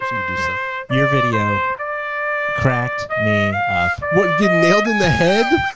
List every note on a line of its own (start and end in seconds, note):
0.00 0.87 C5
0.89 1.32 D5
1.32 1.76 C5
1.78 3.09 D5
3.09 3.52 D#5
3.52 3.96 F5
4.01 4.41 D5
4.41 4.85 D#5
4.85 5.28 G#5
5.28 5.72 G5